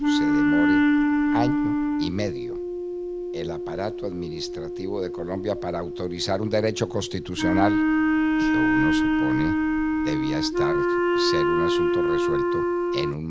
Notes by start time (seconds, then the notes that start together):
0.00 D4
2.10 F4
7.36 D#4
10.51 F4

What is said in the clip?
se demore año y medio el aparato administrativo de Colombia para autorizar un derecho constitucional que uno supone debía estar, ser un asunto resuelto en un